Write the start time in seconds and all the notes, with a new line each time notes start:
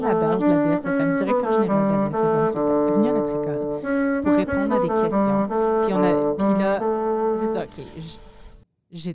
0.00 A3
0.38 D4
0.83 C#4
1.26 B3
1.43 A3
1.67 G3
2.11 A3
2.52 D3
3.82 C#4
4.23 D4
4.47 C#4
4.68 B3
4.87 A3
5.10 G3
5.48 A3
5.92 D3
6.38 G3
6.78 A3